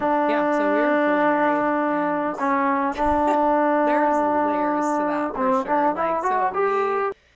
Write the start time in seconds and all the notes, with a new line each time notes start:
0.00 D4
2.39 C#4
2.96 D4
5.36 C4
5.66 D4
5.95 E4
6.22 F#4
6.53 G4